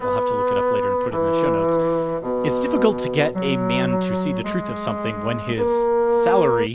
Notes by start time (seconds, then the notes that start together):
0.00 B3
1.11 E3
2.21 B2
3.33 F#3
4.43 G#3
5.57 A#3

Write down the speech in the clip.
I'll have to look it up later and put it in the show notes. It's difficult to get a man to see the truth of something when his salary,